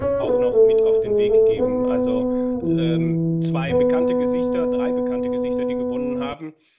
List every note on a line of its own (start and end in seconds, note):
0.00 0.26 C#4
0.26 0.52 B3
0.52 1.04 A3
1.04 1.29 G#3
1.29 1.55 A3
1.58 2.61 B3
2.61 3.67 E3
3.69 6.32 B3